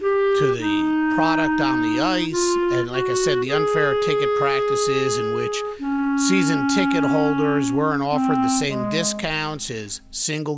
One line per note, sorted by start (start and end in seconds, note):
0.00 0.57 G4
0.57 2.29 D#4
2.29 2.87 F4
2.90 3.45 F#4
3.45 5.76 G#4
5.79 8.09 C#4
8.09 8.65 C4
8.65 9.23 G#3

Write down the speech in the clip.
to the product on the ice, and like I said, the unfair ticket practices in which season ticket holders weren't offered the same discounts as single